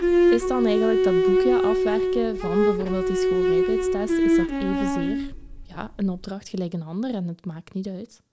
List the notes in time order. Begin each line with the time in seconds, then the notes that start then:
0.00 F4
0.40 F#4
2.39 G#4
2.87 F#4
4.08 E4
4.48 C#4